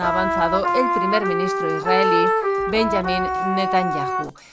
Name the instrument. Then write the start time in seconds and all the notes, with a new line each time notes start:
trombone
0.02 E4
0.63 F4
1.21 G4
1.85 A4
2.42 G4
2.76 E4
3.03 F#4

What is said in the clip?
ha avanzado el primer ministro israelí Benjamin Netanyahu.